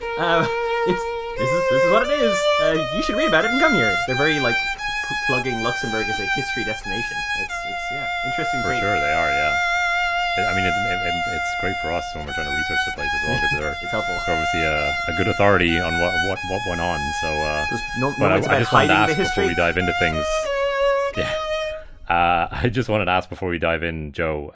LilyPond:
\new Staff \with { instrumentName = "violin" } { \time 4/4 \tempo 4 = 88 ais'2 c''4 d''4 | dis''4 f''4 g''4 gis''4 | g''2 gis''4 f''4~ | f''1~ |
f''2 fis''4 gis''4 | f''2. fis''4 | gis''2. fis''4~ | fis''4 f''8 dis''8 cis''4 dis''4 | }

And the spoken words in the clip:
Uh, it's this is this is what it is. Uh, you should read about it and come here. They're very like p- plugging Luxembourg as a history destination. It's it's yeah interesting. For take. sure, they are. Yeah. I mean, it's it, it's great for us when we're trying to research the place as well because they're It's helpful. they're obviously a, a good authority on what what what went on. So, uh, No, but normally I, I just wanted to hiding ask the before we dive into things. Yeah, uh, I just wanted to ask before we dive in, Joe.